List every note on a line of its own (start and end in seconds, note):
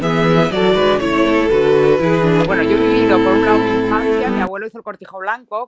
0.00 0.50 E3
0.00 0.50 B3
0.00 0.50 G#4
0.00 0.51 E5
0.51 0.74 F#3
0.51 1.00 F#4
0.51 0.74 A4
0.51 0.99 D5
0.74 0.99 G#3
0.74 0.99 B4
0.99 1.49 A3
0.99 1.50 E4
0.99 1.48 C#5
0.99 1.25 C#5
1.25 1.99 A4
1.50 2.00 D3
1.50 1.99 F#4
1.50 2.47 B4
1.99 2.49 E3
1.99 2.22 E4
1.99 2.49 G#4
2.22 2.47 D4
2.47 3.97 A2
2.47 4.21 C4
2.47 4.47 E4
2.47 4.45 A4
3.97 4.22 A3
4.26 4.47 G3
4.26 4.47 B3